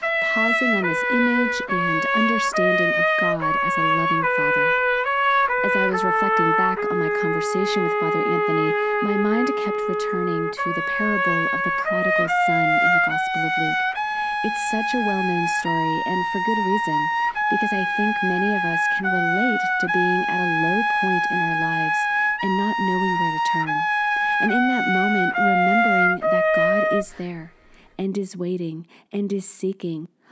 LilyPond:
\new Staff \with { instrumentName = "trumpet" } { \time 4/4 \tempo 4 = 71 e''4 b'4 cis''4 dis''4 | cis''4 b'4 cis''8 b'8 a'4 | gis'1~ | gis'8 cis''4. dis''8 f''4 fis''8~ |
fis''8 gis''2 ais''4.~ | ais''8 gis''2 fis''4 gis''8~ | gis''2~ gis''8 ais''4. | gis''4 fis''4 f''4 dis''4 | }